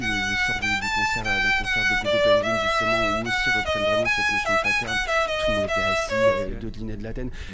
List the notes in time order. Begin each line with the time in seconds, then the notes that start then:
0.00 F#5
0.62 G5
0.81 A5
1.24 G5
1.63 F#5
2.04 D5
2.43 E5
3.25 F#5
3.65 D#5
4.05 G#5
4.45 E5
4.64 G#5
4.87 F#5
5.07 E5
5.27 D#5
5.68 E5
6.09 C#5